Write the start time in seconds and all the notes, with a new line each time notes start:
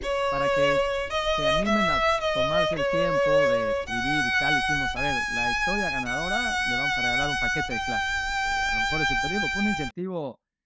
0.03 C#5
1.10 D#5
1.65 E5
2.20 D#5
2.76 C#5
3.86 F#5
4.95 G#5
6.05 F#5
7.70 G5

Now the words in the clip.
para que se animen a tomarse el tiempo de escribir y tal, dijimos, a ver, la historia ganadora le vamos a regalar un paquete de clases. Este, a lo mejor ese pedido fue un incentivo